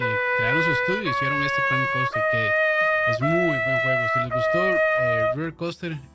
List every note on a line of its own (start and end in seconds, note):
0.00 1.04 B4
1.05 2.12 C#5
2.12 3.19 D#5
3.21 4.28 E5
4.30 5.36 D#5